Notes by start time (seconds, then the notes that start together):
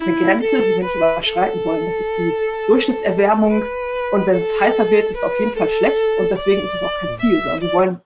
0.00 E4
0.40 A4
0.81 B4
1.25 A4
3.49 B4
4.32 A4
5.14 B4
5.55 A4
6.35 D5
7.19 E5
7.60 D5